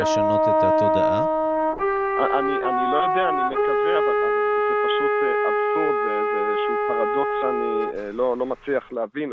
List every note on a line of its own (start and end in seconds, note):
0.00 1.76 D#4
1.78 2.63 G4
2.63 3.51 F#4
3.54 7.95 G#4